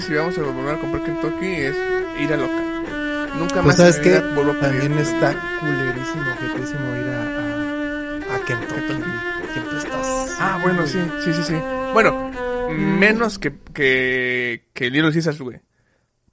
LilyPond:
\new Staff \with { instrumentName = "cello" } { \time 4/4 \tempo 4 = 146 fis'4 e'2. | fis'4 e'2 d'4 | cis'4 d'2. | e'4 f'4. e'8 f'8 dis'8 |
d'1 | g'8 f'8 dis'4 f'4 dis'8 d'8 | c'4 f'4. dis'8 d'4 | c'2 b4 g4 | }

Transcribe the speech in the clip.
Si vamos a volver a comprar Kentucky es ir al local. Nunca Pues más en sabes mi vida que vuelvo a pedir también está domicilio. culerísimo, objetísimo ir a, a, a Kentucky, Kentucky. güey. siempre estás. Ah, bueno, güey. sí, sí, sí, sí. Bueno, menos que, que, que Little Caesars, güey.